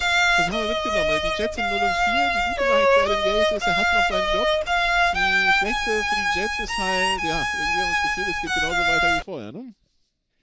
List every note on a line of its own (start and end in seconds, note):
0.00 0.49 F5
0.51 1.54 D#5
1.57 2.57 F5
2.57 3.05 C#5
3.05 3.56 D#5
3.61 4.10 F5
4.10 4.62 D#5
4.66 5.14 F5
5.14 5.64 G5
5.64 6.67 G#5
6.68 7.18 A#5
7.18 8.46 G#5
8.46 8.69 F#5
8.69 9.21 F5